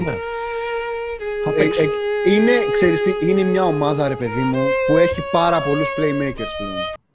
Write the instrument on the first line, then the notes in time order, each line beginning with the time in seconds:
violin
0.00 A#4
1.18 G#4
4.25 A#4
4.53 C5
5.14 C#5
6.37 D#5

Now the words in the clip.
Ναι. Θα ε, παίξει. Ε, Είναι, ξέρεις τι, είναι μια ομάδα, ρε παιδί μου, που έχει πάρα πολλούς playmakers πλέον.